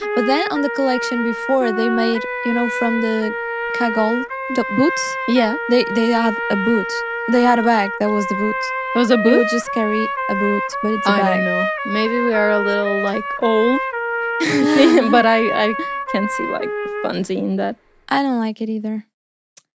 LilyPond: \new Staff \with { instrumentName = "trumpet" } { \time 4/4 \tempo 4 = 112 gis'4 ais'2 fis'4 | b'2 ais'2 | c''2 ais'2~ | ais'2. c''4~ |
c''4 dis''4 cis''4 c''4 | cis''4 dis''4 cis''8 c''8 ais'4 | dis''8 cis''8 c''4 ais'4 gis'4 | cis''2 c''4 gis'4 | }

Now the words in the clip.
But then on the collection before, they made you know from the Kagol the boots. Yeah, They they had a boot. They had a bag that was the boot. it was a You boot. would just carry a boot, but it's a I bag. don't know. Maybe we are a little like old, but I I can't see like the funsy in that. I don't like it either.